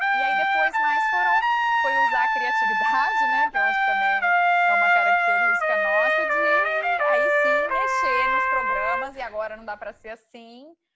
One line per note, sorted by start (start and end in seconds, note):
0.00 0.70 G5
0.73 1.41 A5
1.41 2.10 A#5
2.10 3.49 A5
3.53 4.21 G5
4.21 5.60 F5
5.60 6.29 D#5
6.29 6.64 D5
6.64 6.81 D#5
6.82 6.99 F5
6.99 7.69 D5
7.69 9.09 C5